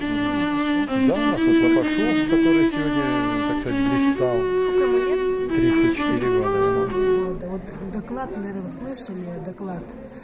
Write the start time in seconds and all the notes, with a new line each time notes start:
0.00 D4
0.87 C4
1.15 D4
1.36 E4
1.82 D#4
2.28 E4
2.71 D4
3.68 C#4
4.15 F#4
5.49 E4
5.96 D4
6.22 F#4
6.42 G4
6.90 F#4